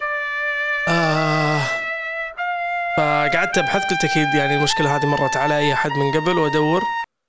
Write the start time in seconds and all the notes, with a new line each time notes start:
0.00 D5
1.15 E5
2.37 F5
3.52 G5
4.68 A5
5.88 A#5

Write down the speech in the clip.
آه فقعدت أبحث قلت أكيد يعني المشكلة هذه مرت على اي أحد من قبل وأدور.